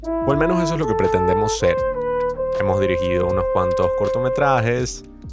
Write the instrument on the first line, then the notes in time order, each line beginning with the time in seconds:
horn
0.02 E4
0.80 A4
1.60 C5
1.94 B4
2.35 C5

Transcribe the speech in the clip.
O al menos eso es lo que pretendemos ser. Hemos dirigido unos cuantos cortometrajes,